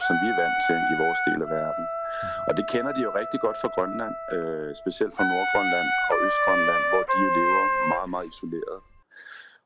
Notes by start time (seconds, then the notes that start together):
0.00 F#5
1.40 E5
5.17 F#5
6.11 D5
7.08 C5